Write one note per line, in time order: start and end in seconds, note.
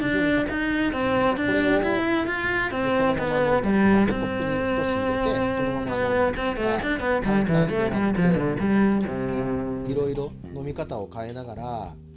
0.00 0.45 D4
0.49 0.92 D#4
0.92 1.37 C4
1.37 1.82 D4
1.83 2.26 E4
2.26 2.71 F4
2.71 3.16 C4
3.18 3.63 B3
3.63 4.08 G3
4.10 5.87 C4
5.87 6.32 B3
6.36 6.56 C4
6.56 6.79 A3
6.82 6.99 D4
6.99 7.22 B3
7.24 7.46 G3
7.48 7.69 E3
7.69 7.91 A3
7.92 8.14 G3
8.17 8.34 F3
8.34 8.57 D3
8.59 9.04 G3
9.07 9.97 C3